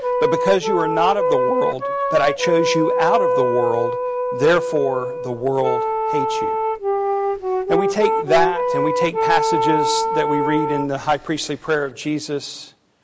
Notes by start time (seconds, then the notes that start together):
0.00 B4
0.59 A4
1.16 B4
1.78 C#5
2.37 B4
5.60 A4
6.78 G4
7.38 F#4
7.64 G4
7.97 A4
8.24 F#4
8.52 B4
9.12 A4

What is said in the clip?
But because you are not of the world, but I chose you out of the world, therefore the world hates you. And we take that and we take passages that we read in the high priestly prayer of Jesus